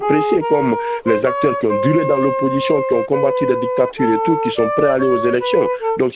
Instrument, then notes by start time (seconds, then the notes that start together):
saxophone
0.00 G#4
0.39 A#4
1.04 C5
1.23 C#5
1.67 C5
3.10 B4
3.96 A4
4.54 D5
4.95 C#5
5.38 B4
5.79 A4